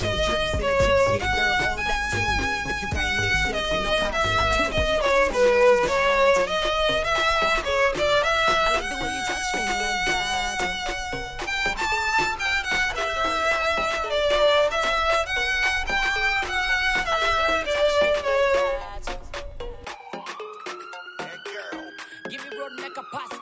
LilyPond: \new Staff \with { instrumentName = "violin" } { \time 4/4 \tempo 4 = 102 dis''4 cis''4 fis''4 gis''4~ | gis''4 fis''4 dis''4 e''4 | dis''8 cis''8 b'4 cis''4 dis''4 | e''4 cis''8 d''8 e''4 fis''4~ |
fis''2.~ fis''8 g''8 | a''4 g''8 fis''8 e''2 | d''4 e''4 fis''4 g''4 | fis''4 e''4 d''4 cis''4 | }